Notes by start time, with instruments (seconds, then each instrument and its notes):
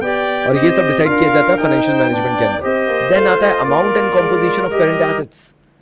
0.00 tuba B3, trombone G4, clarinet D5, trumpet G5
0.51 tuba C4, clarinet C5, trumpet D#5
1.03 tuba D4, trombone F4, clarinet A#4, trumpet F5
1.57 tuba D#4, trombone D#4, trumpet G5
1.84 clarinet C5
2.09 tuba B3, trombone D4, clarinet D5
2.60 tuba C4, trombone G4, clarinet C5, trumpet D#5
2.87 tuba A#3
3.14 tuba A3, trombone F4, trumpet F5
3.41 trumpet D#5
3.64 tuba A#3, clarinet A#4, trumpet D5
4.17 tuba G#3
4.70 tuba G3, trombone G4, trumpet D#5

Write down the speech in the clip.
हैं और ये सब डिसाइड किया जाता है फाइनेंशियल मैनेजमेंट के अंदर। देन आता है amount and composition of current assets